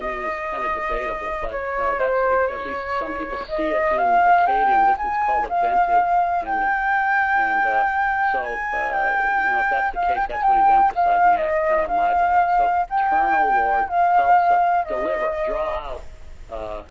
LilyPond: \new Staff \with { instrumentName = "flute" } { \time 4/4 \tempo 4 = 121 dis''2. cis''4 | c''4 cis''2 dis''4 | f''4 g''4 gis''4 f''4~ | f''4 g''2.~ |
g''4 gis''4 g''2 | f''8 g''16 gis''16 g''4 f''4 dis''4 | f''2 g''2 | f''2 dis''2 | }